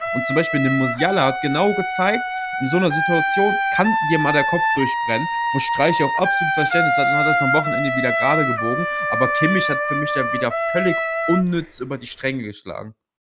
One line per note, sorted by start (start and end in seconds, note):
0.00 0.95 E5
0.98 2.88 F#5
2.89 3.84 G5
3.84 4.78 A5
4.78 6.21 A#5
6.23 6.70 G5
6.70 7.64 F5
7.64 8.57 E5
8.57 10.47 D5
10.49 11.45 E5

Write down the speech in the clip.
Und zum Beispiel den Musiala hat genau gezeigt, in so einer Situation kann dir mal der Kopf durchbrennen, wo Streich auch absolut Verständnis hat und hat das am Wochenende wieder gerade gebogen. Aber Kimmich hat für mich da wieder völlig unnütz über die Stränge geschlagen.